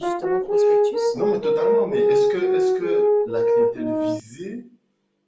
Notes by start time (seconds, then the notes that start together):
0.01 F4
0.22 F#4
0.48 G#4
0.93 A#4
1.17 G#4
1.41 A#4
1.88 G#4
2.34 F#4
2.81 G#4
3.28 A#4
3.75 D#4